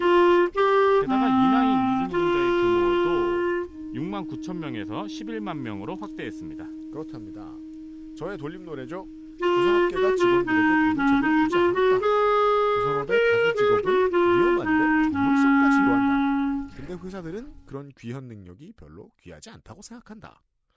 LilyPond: \new Staff \with { instrumentName = "clarinet" } { \time 4/4 \tempo 4 = 115 f'4 g'4 c'2 | f'2. dis'4~ | dis'1~ | dis'1~ |
dis'2 f'4 fis'8 f'8 | dis'4 cis'8 dis'8 f'8 fis'8 gis'4~ | gis'4 ais'4 gis'8 fis'8 f'4 | dis'4 cis'2. | }